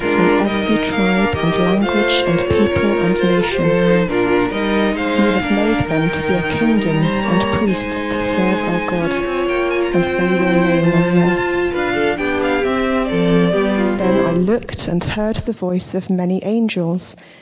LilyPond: <<
  \new Staff \with { instrumentName = "violin" } { \time 4/4 \tempo 4 = 133 ais'4 dis''4 f''4 dis''4 | f''4 cis''2 c''8 ais'16 c''16~ | c''4 ais'4 dis''4 f''4~ | f''4 g''2 ais''4~ |
ais''4 gis''2.~ | gis''4 g''8 gis''16 ais''16 g''2 | a''2 f''4 g''8 f''8 | e''4 d''2 c''4 | }
  \new Staff \with { instrumentName = "violin" } { \time 4/4 f'4 ais'2. | c''4. a'8 ais'4. a'16 g'16 | a'4 f'4 ais'4 c''4 | ais'2.~ ais'8 c''8 |
cis''4 c''2. | cis''2 c''2~ | c''2 b'8 a'8 g'4~ | g'4 a'4 g'8 f'8 e'4 | }
  \new Staff \with { instrumentName = "viola" } { \time 4/4 d'4 dis'4. d'8 g'4 | f'1~ | f'8 dis'8 d'4 dis'2 | d'4 dis'2. |
ais4 dis'2. | f'2. e'4 | f'2. d'4 | c'2 b4 g4 | }
  \new Staff \with { instrumentName = "cello" } { \time 4/4 gis4 g8 dis8 ais4 dis4 | a4 ais8 c'8 cis'8 dis'8 f'4 | f4 ais,4 g4 gis4 | ais4 dis2 g4~ |
g4 gis2. | cis'8 c'8 ais4 c'2 | f4 f'4 d'4 b4 | c'4 f4 g4 c4 | }
>>